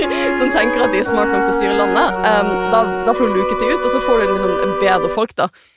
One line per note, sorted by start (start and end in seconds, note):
0.00 0.52 C#4
0.00 0.52 F4
0.00 1.03 G#4
0.00 1.03 C#5
0.55 1.05 B3
0.55 1.04 D#4
1.03 2.06 A#3
1.03 2.07 C#4
1.03 1.55 F#4
1.03 3.11 F#5
1.59 2.08 G#4
2.06 3.10 F#3
2.06 4.15 F#4
2.06 3.12 A#4
3.11 5.18 B3
3.11 5.18 B4
3.11 5.18 D5
4.15 5.18 G4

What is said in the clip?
som tenker at de er smart nok til å styre landet. Um, da, da, får du luket de ut, og så får du en liksom, bedre folk, da.